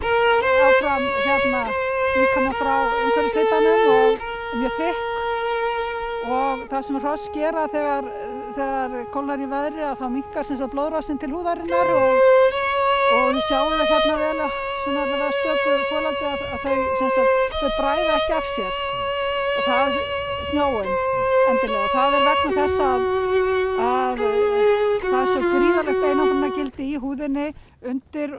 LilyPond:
\new Staff \with { instrumentName = "violin" } { \time 4/4 \tempo 4 = 72 ais'8 c''8 cis''4 c''4 ais'4 | a'4 ais'2. | gis'1~ | gis'2 c''4 cis''4 |
dis''4 cis''2. | c''4 dis''4 cis''2~ | cis''4 c''4 cis''4 fis'4~ | fis'4 gis'4 fis'8 f'8 fis'4 | }